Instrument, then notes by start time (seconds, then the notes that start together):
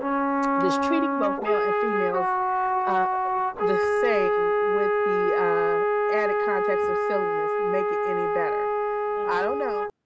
trombone
0.00 C#4
1.45 G#4
2.13 F#4
3.59 G#4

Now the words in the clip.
Does treating both male and females uh, the same with the uh, added context of silliness make it any better? No. I don't know,